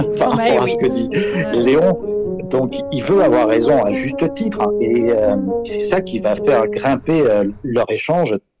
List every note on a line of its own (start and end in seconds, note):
0.00 0.65 G#3
0.65 0.87 A#3
0.87 1.10 C4
1.10 1.31 G#3
1.31 1.54 C#4
1.60 1.77 C4
1.77 2.00 A#3
2.01 2.24 G#3
2.25 2.70 F#3
2.70 3.15 C#4
3.15 3.61 D#4
3.63 3.86 A#3
3.89 4.09 C4
4.09 4.54 C#4
4.54 4.97 G#3
4.97 5.20 C#4
5.24 5.47 C4
5.47 5.68 A#3
5.68 5.89 G#3
5.89 6.35 F#3
6.37 6.83 G#3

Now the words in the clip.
par rapport à oui. ce que dit Ouais. Léon. Donc, il veut avoir raison à juste titre. hein. Et euh, c'est ça qui va faire grimper euh, leur échange